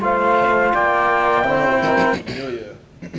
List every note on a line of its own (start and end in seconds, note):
0.00 0.72 A3
0.00 1.44 F4
0.00 0.72 C5
0.00 0.74 F5
0.72 1.44 A#3
0.72 1.45 D5
0.72 2.16 G5
1.44 2.16 C4
1.44 2.16 E4
1.44 1.81 C5
1.81 2.16 A#4